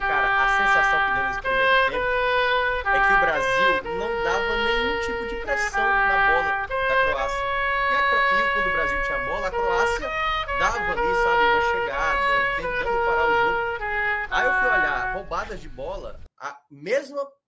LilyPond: \new Staff \with { instrumentName = "oboe" } { \time 4/4 \tempo 4 = 126 g'2. c''4 | b'2 g'4 c''4 | ais'2.~ ais'8 gis'8 | g'2 c''4 cis''4~ |
cis''1 | ais'4 dis''4 cis''8 gis'8 ais'4~ | ais'4 cis''4. b'8 ais'4~ | ais'4 gis'4 fis'2 | }